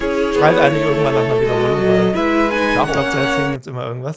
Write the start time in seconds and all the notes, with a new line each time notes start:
0.00 C#4 E4 G#4 C#5
0.35 B3
0.71 A3 A4
1.43 G#3 F#4 D#5
1.77 F#3
2.13 G#3 E4 B4 E5
2.51 D#4 G#5
2.83 A#3 C#4 C#5 F#5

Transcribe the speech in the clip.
schreit eigentlich irgendwann nach einer Wiederholung, weil Klaro. ich glaube, zu erzählen gibt es immer irgendwas.